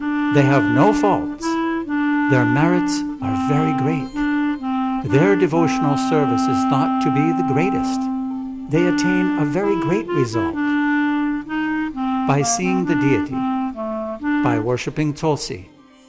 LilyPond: \new Staff \with { instrumentName = "clarinet" } { \time 4/4 \tempo 4 = 131 d'2. e'4 | d'2. c'4~ | c'4 d'4 c'4 d'4 | c'1~ |
c'2. d'4~ | d'4 e'4 f'8 e'8 d'4~ | d'4 dis'4 c'4 ais8 c'8 | d'4 c'4 a4 d'4 | }